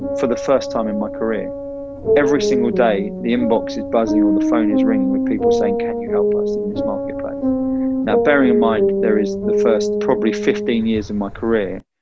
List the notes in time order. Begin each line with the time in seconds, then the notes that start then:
0.00 C#4
2.05 A3
2.37 G#3
2.70 F#3
3.38 C#4
4.06 D#4
4.70 C4
5.40 A#3
6.06 G#3
6.75 C#4
7.41 C4
8.09 A#3
8.41 G#3
8.75 G3
9.41 G#3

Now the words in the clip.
for the first time in my career. Every single day, the inbox is buzzing or the phone is ringing with people saying, Can you help us in this marketplace? Now, bearing in mind, there is the first probably 15 years of my career